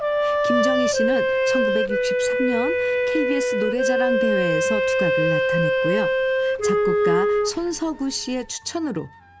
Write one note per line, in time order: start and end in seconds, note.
0.00 0.93 D5
0.93 1.87 C5
1.88 3.75 B4
3.75 6.57 C5
6.58 7.52 G#4